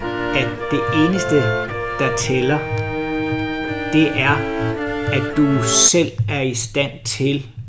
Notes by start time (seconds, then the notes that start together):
0.00 A#2 D4 F4 A#4
0.55 A#3 F4 A#4 D5
1.11 A3 C5 F5
1.68 A#3 A#4 D5
2.22 D#3 D#4 G5
3.67 D4
4.20 C#4 E4 A4
4.75 D4 F5
5.31 A3 C#4 E5
5.60 G4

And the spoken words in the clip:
at det eneste, der tæller, det er, at du selv er i stand til,